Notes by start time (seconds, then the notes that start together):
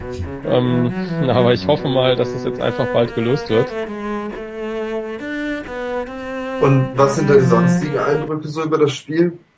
0.00 B2
0.24 C#3
0.43 D#3
0.67 E3
0.89 F#3
1.08 E3
1.31 F#3
1.53 F#2
1.78 B2
2.59 B3
3.08 A#3
3.49 B3
3.69 A3
3.87 G#3
4.35 A3
5.19 D4
5.66 B3
6.07 C4
6.98 G#3
7.17 G3
7.38 F3
7.84 A#3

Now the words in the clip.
Ähm, aber ich hoffe mal, dass es jetzt einfach bald gelöst wird. Und was sind deine sonstigen Eindrücke so über das Spiel?